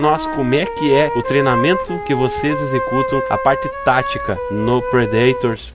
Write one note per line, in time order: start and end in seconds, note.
0.00 0.59 D#4
0.62 1.23 A#4
1.23 1.85 C5
1.86 2.47 G#4
2.47 3.71 C5
3.71 4.33 C#5
4.34 5.56 B4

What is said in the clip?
nós como é que é o treinamento que vocês executam, a parte tática no Predators.